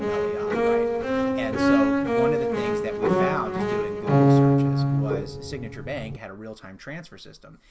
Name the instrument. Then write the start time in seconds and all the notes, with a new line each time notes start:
double bass
0.00 G#3
0.53 A#3
1.02 C4
1.55 C#4
2.05 A#3
2.52 G#3
3.07 F#3
3.59 G#3
4.08 C#3